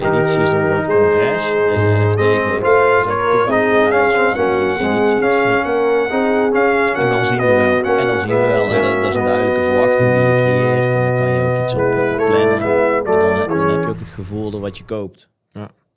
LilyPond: <<
  \new Staff \with { instrumentName = "trumpet" } { \time 4/4 \tempo 4 = 138 ais'2 c''2~ | c''4 dis''4 f''4 cis''4 | dis''4 f''4 fis''2 | f''4 fis''2 f''4 |
fis''4 dis''4 fis''4 e''4~ | e''4 dis''2.~ | dis''2. b'4 | cis''8 d''8 e''4 d''4 cis''4 | }
  \new Staff \with { instrumentName = "horn" } { \time 4/4 g'2 gis'2~ | gis'2 c''4 ais'4 | gis'2 fis'4 gis'4~ | gis'4 ais'4 gis'2 |
fis'2. gis'4 | fis'1~ | fis'2. e'4~ | e'2 a'4 gis'4 | }
  \new Staff \with { instrumentName = "trombone" } { \time 4/4 dis'1~ | dis'4 c'4 f'2 | dis'4 cis'8 c'8 cis'4 gis4 | cis'2 dis'4 cis'4~ |
cis'4 b4 cis'4 b4 | cis'4 b2.~ | b1 | a4 b4 a4 cis'4 | }
  \new Staff \with { instrumentName = "tuba" } { \time 4/4 dis2 gis2 | gis,4 gis4 a4 ais4 | c'4 cis'4 ais4 c'4 | cis'4 ais4 c'4 cis'4 |
ais4 b4 ais4 gis4 | ais4 b2 b,4~ | b,2. gis4 | a4 gis4 fis4 e4 | }
>>